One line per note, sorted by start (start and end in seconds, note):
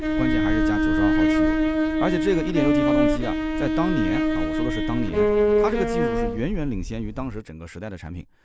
0.00 2.54 D#4
2.54 3.17 D4
3.21 5.12 D#4
5.12 5.73 G#3
5.73 6.37 A#3